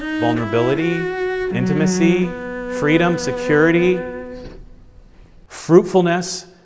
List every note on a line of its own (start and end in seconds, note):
0.00 0.37 D#4
0.40 0.77 E4
0.78 1.51 F#4
1.51 2.22 F#3
2.22 4.44 B3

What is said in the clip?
vulnerability, intimacy, freedom, security, fruitfulness,